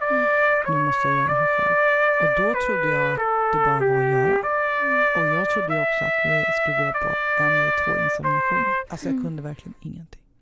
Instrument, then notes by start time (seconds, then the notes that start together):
trumpet
0.00 D5
0.64 C#5
1.28 D5
2.53 B4
3.17 A4
3.80 G4
4.43 D5
5.69 E5
6.93 D5
8.23 C5